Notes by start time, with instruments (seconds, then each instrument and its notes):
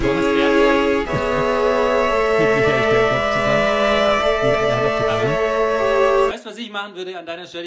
0.00 cello C#4, viola E4, violin G#4 C#5
1.04 cello B3, viola G#4, violin C#5 E5
2.09 cello A3, viola A4
2.62 violin D5
3.13 cello G#3, viola B4
4.21 cello A3, viola A4
5.27 violin C#5
5.78 viola G4